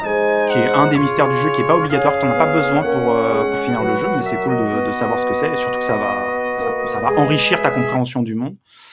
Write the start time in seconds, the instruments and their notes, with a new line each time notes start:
0.00 tuba G#3, trombone D#4, horn C5, trumpet G#5
0.50 trumpet F#5
0.94 tuba C#3, trombone F4, horn G#4, trumpet C#5
1.89 tuba C#4, trombone G#4, horn C#5, trumpet F5
2.34 tuba B3
2.81 tuba A#3, trombone C#4, trumpet F#5
3.28 tuba G#3
3.76 tuba F#3, trombone F#4, horn B4
4.21 horn A#4, trumpet E5
4.49 trumpet D#5
4.71 tuba B3, horn B4
6.59 tuba A#3
7.05 tuba G#3, trombone G#4
7.52 trumpet E5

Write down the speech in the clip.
qui est un des mystères du jeu qui est pas obligatoire, t'en as pas besoin pour euh, pour finir le jeu, mais c'est cool de, de savoir ce que c'est et surtout que ça va ça, ça va enrichir ta compréhension du monde.